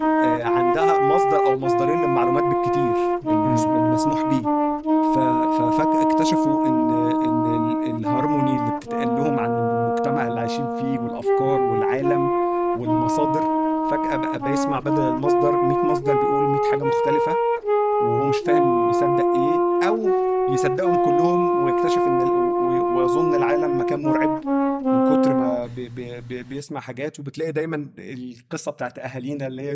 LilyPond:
\new Staff \with { instrumentName = "saxophone" } { \time 4/4 \tempo 4 = 75 dis'8 f'8 g'4 f'2 | dis'4. d'8 dis'2~ | dis'2 d'4 ais4~ | ais2 g'4 f'4 |
dis'2 cis'8 dis'8 f'4 | gis'4 ais'4 gis'4 f'4~ | f'4 fis'4 f'2~ | f'2 dis'8 cis'8 c'4 | }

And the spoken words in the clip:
عندها مصدر أو مصدرين للمعلومات بالكتير المس- المسموح بيه. ففجأة اكتشفوا ان إن ال- الهارموني اللي بتتقال لهم عن المجتمع اللي عايشين فيه والأفكار والعالم والمصادر فجأة بقى بيسمع بدل المصدر 100 مصدر بيقول 100 حاجة مختلفة وهو مش فاهم يصدق إيه أو يصدقهم كلهم ويكتشف إن ويظن العالم مكان مرعب. من كتر ما بي بي بي بيسمع حاجات وبتلاقي دايما القصة بتاعت أهالينا اللي هي